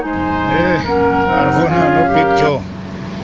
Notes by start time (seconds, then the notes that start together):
0.00 G#3 D#4 C5 G#5
0.83 A#3 C#4 A#4 F#5
1.26 C4 D#4
1.67 C#4 F4 G#4 F5
2.07 G4 A#4